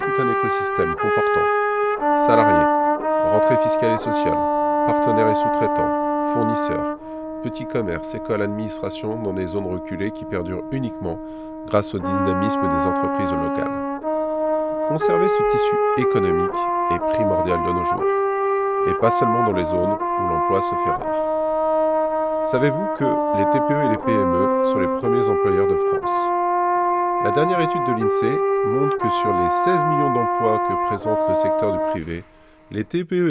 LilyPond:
\new Staff \with { instrumentName = "trombone" } { \time 4/4 \tempo 4 = 60 g'4 gis'4 d'4 dis'4 | d'2. dis'4~ | dis'1 | cis'2 dis'4 gis'4 |
g'8 f'8 dis'8 f'8 g'4 f'8 dis'8 | f'4 dis'2 d'4 | c'4 g'4 f'2 | g'4 f'2 dis'4 | }